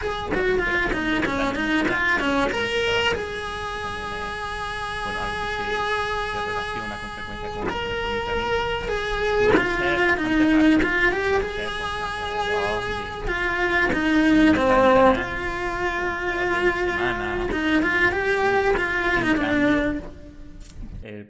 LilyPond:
\new Staff \with { instrumentName = "cello" } { \time 4/4 \tempo 4 = 96 gis'8 fis'8 f'8 dis'8 cis'8 dis'8 f'8 cis'8 | ais'4 gis'2.~ | gis'1~ | gis'16 ais'2 gis'4 f'8.~ |
f'16 dis'4 f'8 g'8 gis'4.~ gis'16~ | gis'4~ gis'16 f'4 dis'4 c'8.~ | c'16 f'2.~ f'8. | dis'8 f'8 g'4 f'8. dis'16 d'4 | }